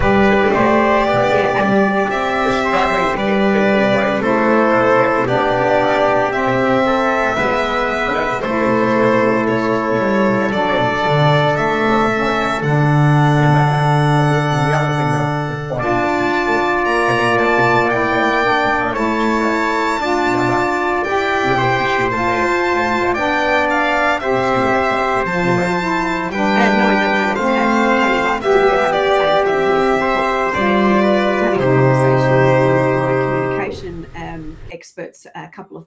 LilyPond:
<<
  \new Staff \with { instrumentName = "violin" } { \time 4/4 \tempo 4 = 57 d''2 e''4 d''4 | c''4 d''4 e''2 | c''4 cis''4 d''4 e''4 | fis''2. a''4 |
ais''8 a''8 g''4 a''2 | g''4 a''4 g''8 f''8 e''4 | a''4 g''4 f''4 e''8 d''8 | e''4 d''4 c''2 | }
  \new Staff \with { instrumentName = "trumpet" } { \time 4/4 b'8 c''8 d''4. c''8 b'4 | a'4 g'4. a'8 b'4 | a'1~ | a'2. d''4~ |
d''2 cis''4 d''4~ | d''8 c''4. d''4 c''4~ | c''4 b'4 c''4 g'4~ | g'8 c''4 b'8 g'2 | }
  \new Staff \with { instrumentName = "saxophone" } { \time 4/4 g'1 | e'4 d'4 c'4 b4 | e'2 d'4. cis'8 | d'2. f'4~ |
f'4 e'8 d'8 e'4 f'4 | g'4 f'4 d'4 g'4 | f'8 e'8 d'4 c'4 g'4~ | g'4 f'4 dis'2 | }
  \new Staff \with { instrumentName = "double bass" } { \time 4/4 g8 a8 b8 g8 c'4 g4 | a4 b4 c'4 gis4 | a4. g8 fis8 d8 a4 | d2. d'4 |
ais2 a4 d'4 | e'4 f'4 b4 c'4 | f4 g4 a4 b4 | c'4 g4 c2 | }
>>